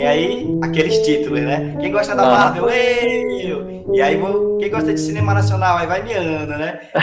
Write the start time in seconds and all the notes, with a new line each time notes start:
0.00 B3
0.44 E3
0.87 A3
1.27 D3
1.74 D4
1.91 C#4
2.12 B3
2.59 A#3
3.00 B3
3.41 F#3
3.87 G3
4.27 G#3
4.72 D#3
5.17 G#2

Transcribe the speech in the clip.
E aí, aqueles títulos, né? Quem gosta da Marvel? Eu! E aí, vou, quem gosta de cinema nacional? Aí vai miando, né?